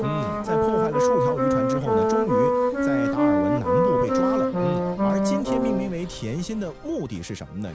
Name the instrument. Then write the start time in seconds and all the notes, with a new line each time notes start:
bassoon
0.00 G#3
0.44 A3
0.91 B3
1.35 C4
1.85 A3
2.26 B3
2.71 C#4
3.15 D4
3.63 B3
4.06 C4
4.52 F3
4.96 G3
5.43 C3